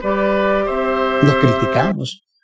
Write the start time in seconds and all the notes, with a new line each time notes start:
0.00 G3 G4 B4 D5
0.65 C4 C5 E5